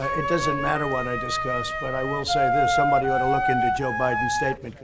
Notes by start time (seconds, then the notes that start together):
0.01 C#5
0.74 D#5
2.27 F5
3.02 F#5
3.79 G#5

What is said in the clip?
Uh, it doesn't matter what I discuss, but I will say this somebody ought to look into Joe Biden's statement.